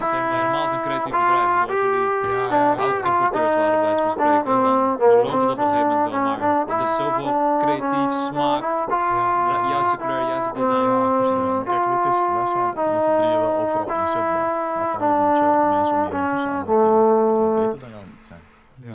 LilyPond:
\new Staff \with { instrumentName = "trombone" } { \time 4/4 \tempo 4 = 108 e'2 f'4 g'4~ | g'8 d'8 g'8 f'8 dis'4. d'8 | c'4 ais8 c'8 d'4 cis'8 d'8 | e'4 d'4 cis'4 d'8 e'8 |
f'2 e'4 c'4~ | c'4 f'2 dis'4~ | dis'4 e'2 d'4~ | d'4 cis'4 a2 | }